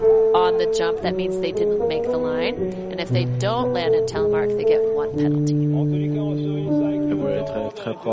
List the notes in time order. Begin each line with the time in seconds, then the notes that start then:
0.00 A3
1.02 F#3
1.53 G#3
1.79 A#3
2.04 B3
2.57 F#3
3.09 B2
3.58 B3
3.83 A3
4.14 G#3
4.61 A3
5.13 D3
6.66 D4
7.19 C#4